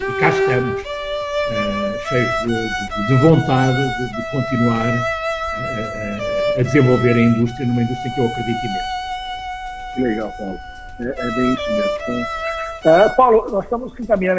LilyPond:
\new Staff \with { instrumentName = "violin" } { \time 4/4 \tempo 4 = 145 g'2 d''2~ | d''4 e''4 fis''4 e''4 | fis''2 e''2~ | e''2. d''4 |
e''2 fis''2~ | fis''1~ | fis''2. e''4 | d''4 e''2 fis''4 | }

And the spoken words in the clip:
e cá estamos, cheios de, de, de vontade de, de continuar a, a, desenvolver a indústria, numa indústria que eu acredito imenso. Legal, Paulo. É, é bem isso mesmo. Então, uh, Paulo, nós estamos encaminhando